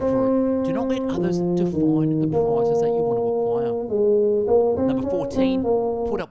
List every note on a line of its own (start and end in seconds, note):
0.00 1.15 C4
1.16 1.72 F3
1.72 2.30 D#3
2.32 3.88 A#3
3.88 4.46 G#3
4.47 4.76 A#3
4.76 5.03 C4
5.03 5.32 C#4
5.35 5.63 C4
5.63 6.21 A#3